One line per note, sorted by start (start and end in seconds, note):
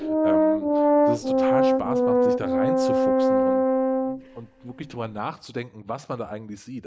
0.00 0.59 D#4
0.59 1.19 D4
1.22 1.82 C4
1.83 2.40 B3
2.40 4.20 C4